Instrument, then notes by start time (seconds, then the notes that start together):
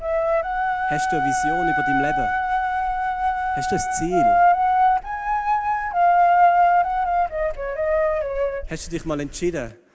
flute
0.00 E5
0.42 F#5
4.09 F5
4.53 F#5
5.03 G#5
5.92 F5
6.83 F#5
7.05 F5
7.29 D#5
7.55 C#5
7.76 D#5
8.21 C#5